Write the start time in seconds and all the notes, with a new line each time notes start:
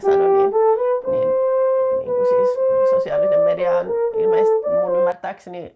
0.02 G4
0.52 A4
0.76 B4
1.04 C5
2.05 B4
2.55 C5
3.08 D5
3.58 C5
3.85 A#4
4.11 A4
4.62 D5
4.86 C5